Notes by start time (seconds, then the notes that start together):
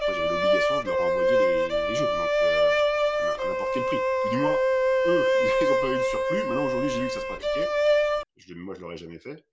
0.00 D5
0.85 C5
1.69 D5
3.38 C5
7.42 D5